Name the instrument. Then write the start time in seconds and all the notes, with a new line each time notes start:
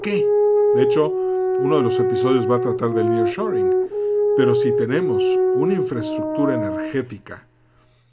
horn
0.00 G#4
1.00 F#4
2.82 F4
3.36 F#4
3.90 G#4
4.88 F#4
5.91 D#4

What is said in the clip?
qué? De hecho, uno de los episodios va a tratar del nearshoring. Pero si tenemos una infraestructura energética